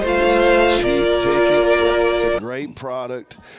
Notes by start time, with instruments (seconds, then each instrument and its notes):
0.00 cello A3, viola F4, violin C5
0.07 violin F5
0.81 cello A#3, violin A#4 D5